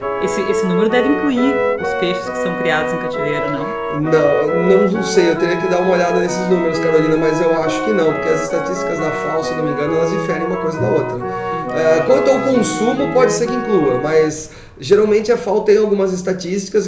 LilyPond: <<
  \new Staff \with { instrumentName = "trumpet" } { \time 4/4 \tempo 4 = 134 cis''2 dis''4 e''4 | fis''4 dis''2 e''4 | cis''4 dis''4 e''4 fis''4 | gis''2 fis''8 e''4. |
gis''4 fis''4 e''4 fis''8 e''8~ | e''4 dis''8 cis''2~ cis''8 | b'4 cis''4 dis''4 e''4 | fis''4 e''8 dis''8 cis''2 | }
  \new Staff \with { instrumentName = "horn" } { \time 4/4 gis'4 a'2 b'4 | cis''4 b'2. | ais'4 b'2 a'4 | gis'8 a'8 b'2.~ |
b'4 c''4 cis''2 | ais'4 b'2 ais'4 | fis'4 ais'4 b'2~ | b'8 ais'8 gis'4 ais'2 | }
  \new Staff \with { instrumentName = "trombone" } { \time 4/4 e'2 fis'4 b4 | fis'2. e'4~ | e'4 fis'4 b4 cis'8 dis'8 | e'2 dis'4 gis'4 |
e'4 fis'4 gis'4 cis'4 | fis'2 gis'4 fis'8 e'8 | dis'4 fis'2 gis'4 | fis'4 gis'4 fis'2 | }
  \new Staff \with { instrumentName = "tuba" } { \time 4/4 cis'8 b8 a4 gis8 fis8 gis4 | ais4 b2 gis8 cis'8~ | cis'4 b8 a8 gis4 fis4 | e8 fis8 gis8 a8 b4 e4 |
e'4 dis'4 cis'8 b8 ais8 gis8 | fis4 b4 e4 fis4 | b,4 fis4 b4 gis4 | dis4 e4 fis2 | }
>>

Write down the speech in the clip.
esse, esse número deve incluir os peixes que são criados em cativeiro, não? Não, não, não sei, eu teria que dar uma olhada nesses números, Carolina, mas eu acho que não, porque as estatísticas da FAO, se não me engano, elas diferem uma coisa da outra. Uhum. É, quanto ao consumo, pode ser que inclua, mas geralmente a FAO tem algumas estatísticas